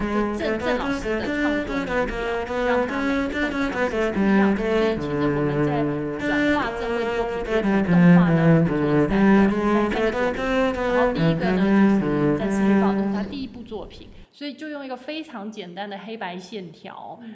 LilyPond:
\new Staff \with { instrumentName = "cello" } { \time 4/4 \tempo 4 = 145 gis4 a8 b8 cis'8 a8 d'4 | cis'8 b8 ais4 b4 cis'4 | d'8 cis'8 b8 a8 g4 a4 | d2. d'4 |
ais2 a8 g8 f4 | e4 d4 g4 gis4 | a8 b8 c'4 b4 e8 fis8 | g4 d4 g2 | }